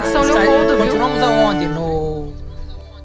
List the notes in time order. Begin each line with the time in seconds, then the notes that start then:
0.00 A3 E4 A4 C#5
0.90 D3 D4 F#5